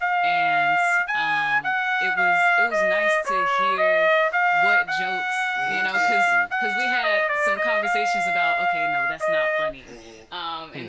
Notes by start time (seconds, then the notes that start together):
0.00 F5
1.07 G#5
1.63 F#5
2.16 F5
2.70 D#5
3.25 C#5
3.77 D#5
4.32 F5
4.87 F#5
5.92 F5
6.50 F#5
7.03 D#5
7.29 D5
7.56 D#5
7.82 F5
9.20 D#5